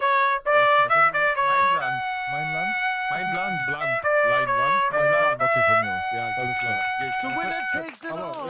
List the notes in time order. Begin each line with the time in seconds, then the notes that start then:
0.00 C#5
0.45 D5
0.89 E5
1.13 D5
1.35 C#5
1.80 F#5
3.79 E5
4.03 D5
4.46 C#5
4.92 D5
5.39 E5
5.82 F#5